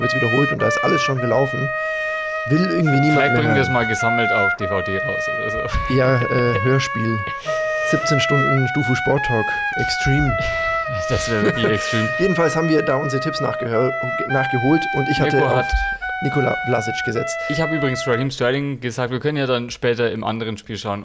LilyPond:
\new Staff \with { instrumentName = "trumpet" } { \time 4/4 \tempo 4 = 105 dis''4 d''4 dis''2~ | dis''4 f''4 fis''4 f''4 | dis''2 cis''2~ | cis''4 dis''4 e''4 fis''4 |
gis''4 fis''4 e''4 dis''4~ | dis''1 | e''4 g''2. | fis''2 e''2 | }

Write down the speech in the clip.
wird es wiederholt und da ist alles schon gelaufen. Will irgendwie niemand Vielleicht bringen wir es mal gesammelt auf DVD raus oder so. Ja, äh, Hörspiel. 17 Stunden Stufu Sport Talk. Extreme. Das wäre wirklich extrem. Jedenfalls haben wir da unsere Tipps nachgeholt und ich hatte Mirko auf Nikola Vlasic gesetzt. Ich habe übrigens Raheem Sterling gesagt, wir können ja dann später im anderen Spiel schauen,